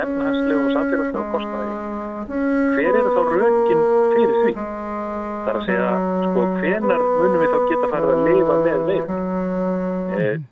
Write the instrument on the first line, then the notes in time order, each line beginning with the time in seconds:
bassoon
0.00 C#4
1.13 G#3
2.27 C#4
2.83 B3
3.38 A#3
4.55 G#3
5.66 F#3
6.80 B3
7.93 E3
9.07 F#3